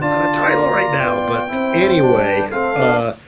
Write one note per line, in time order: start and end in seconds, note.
0.00 0.50 D4
0.00 1.48 F4
0.00 1.50 D5
0.00 0.49 A5
0.49 1.00 A#3
0.49 0.98 A#5
0.98 1.51 B3
0.98 2.48 G5
1.48 1.99 C4
1.48 1.98 E4
1.48 2.26 C5
1.99 2.49 G3
1.99 2.51 D4
2.27 2.47 B4
2.47 2.76 A3
2.47 2.97 A4
2.47 3.00 F5
2.53 2.76 C4
2.76 3.01 B3
2.76 3.01 D4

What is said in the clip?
remember the title right now. But anyway, uh,